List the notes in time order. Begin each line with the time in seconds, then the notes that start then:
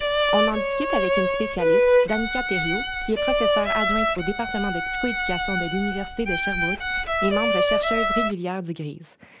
0.00 D5
0.53 C#5
1.58 B4
2.08 F#5
3.16 D5
3.65 E5
4.18 F#5
6.24 G5
6.79 F#5
7.06 E5
7.30 D5
7.82 E5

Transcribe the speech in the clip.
On en discute avec une spécialiste, Danica Thériault, qui est professeure adjointe au département de psychoéducation de l'Université de Sherbrooke et membre chercheuse régulière du GRISE.